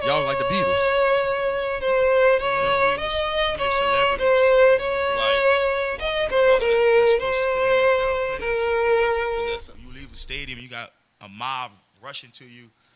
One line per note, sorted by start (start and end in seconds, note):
0.00 1.80 C#5
1.80 2.39 C5
2.39 2.97 C#5
2.97 3.57 D#5
3.57 4.17 C#5
4.18 4.78 C5
4.78 5.98 C#5
5.99 6.29 D#5
6.30 6.59 C5
6.59 7.19 A#4
7.19 8.39 C5
8.39 9.59 A#4